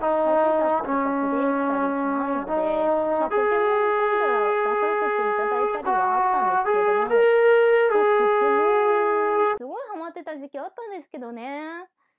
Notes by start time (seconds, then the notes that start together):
0.00 D#4
0.84 C#4
2.47 D#4
3.31 G#4
5.85 F#4
6.65 G#4
7.09 A#4
7.90 G#4